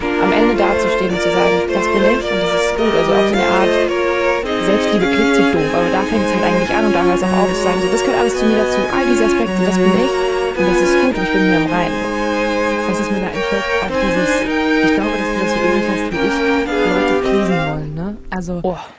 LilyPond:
<<
  \new Staff \with { instrumentName = "violin" } { \time 4/4 \tempo 4 = 108 ais'4 c''4 d''4 c''4 | d''4 dis''4 f''8 dis''8 cis''4 | dis''4 f''4 gis''2~ | gis''4 ais''2 gis''4~ |
gis''4 ais''2 gis''4 | g''4 gis''2. | g''4 gis''4 g''4 gis''4~ | gis''4 g''4 f''4 dis''8 f''8 | }
  \new Staff \with { instrumentName = "violin" } { \time 4/4 f'2 ais'4 c''4 | ais'2 c''4 ais'4 | gis'2. c''4 | cis''2. dis''4 |
cis''2. b'4 | ais'4 c''2. | cis''4 c''4 ais'4 c''4~ | c''4 ais'4 gis'8 g'4. | }
  \new Staff \with { instrumentName = "viola" } { \time 4/4 d'4 f'2.~ | f'4 g'4 f'2 | dis'4 cis'4 dis'2 | f'4 fis'2. |
f'4 fis'2 f'4 | dis'1 | ais'4 dis'2. | f'8 dis'8 cis'4 d'4 c'4 | }
  \new Staff \with { instrumentName = "cello" } { \time 4/4 ais4 a4 ais4 a4 | ais4 a8 g8 a4 ais4 | c'4 cis'4 c'4 gis4 | cis'4 fis8 gis8 ais4 b4 |
cis'4 fis4 ais4 b8 cis'8 | dis'4 gis2. | ais4 c'8 d'8 dis'4 gis4~ | gis4 ais4 b4 c'4 | }
>>